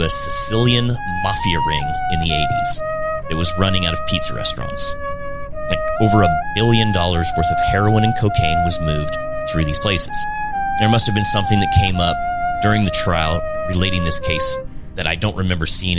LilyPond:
\new Staff \with { instrumentName = "flute" } { \time 4/4 \tempo 4 = 131 cis''2 gis''4 ais''4 | fis''4 f''4 dis''4 cis''8 dis''8~ | dis''2 cis''2 | dis''4 f''4 gis''4. fis''8 |
f''4 fis''4 f''4 dis''4~ | dis''4 cis''4 gis''4 g''4 | gis''4 g''4 f''2 | dis''2 cis''4 c''4 | }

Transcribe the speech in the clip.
a Sicilian mafia ring in the 80s that was running out of pizza restaurants. Like over a billion dollars worth of heroin and cocaine was moved through these places. There must have been something that came up during the trial relating this case that I don't remember seeing